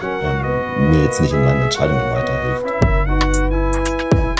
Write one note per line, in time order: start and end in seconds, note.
0.00 0.43 F#3
0.00 0.23 C#4
0.00 0.41 A#4
0.00 0.43 F#5
0.24 1.29 F#4
0.41 0.86 B3
0.41 1.73 B4
0.41 1.30 D#5
0.86 1.30 A#3
1.29 1.76 G#3
1.29 1.73 G#4
1.29 1.74 E5
1.74 2.21 A#3
1.74 2.62 F#4
1.74 2.41 C#5
1.74 2.15 F#5
2.15 2.63 B3
2.15 2.59 D#5
2.41 2.84 B4
2.63 3.06 C#4
2.63 3.07 E4
2.63 3.06 E5
2.84 3.06 A#4
3.06 3.49 D#4
3.06 3.52 F#4
3.06 4.37 B4
3.06 3.49 F#5
3.49 4.37 E4
3.49 4.37 G#5